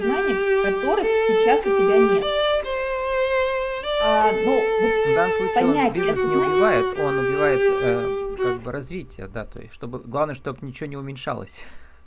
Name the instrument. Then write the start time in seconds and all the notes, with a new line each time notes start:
violin
0.00 G4
1.01 A4
1.63 G4
2.21 D5
2.64 C5
3.83 D5
4.21 A4
5.96 G4
6.15 F#4
6.95 G4
8.37 F#4